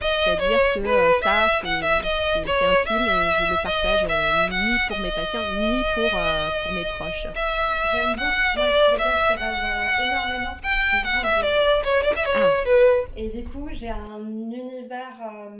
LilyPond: \new Staff \with { instrumentName = "violin" } { \time 4/4 \tempo 4 = 147 dis''4 cis''4 b'4 e''4 | fis''8 e''8 dis''4 cis''4 e''4~ | e''4 dis''4 e''4 fis''4 | dis''1~ |
dis''2 e''2 | fis''4 d''4 e''4 fis''4~ | fis''2 g''4 fis''8 e''8 | d''4 cis''8 d''16 e''16 cis''4 b'4 | }